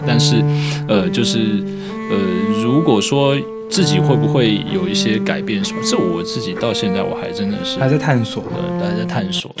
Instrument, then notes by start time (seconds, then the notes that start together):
double bass
0.00 D3
0.99 G3
1.88 A3
3.78 D3
4.70 G3
5.64 A3
6.58 A#3
7.50 C4
8.49 F3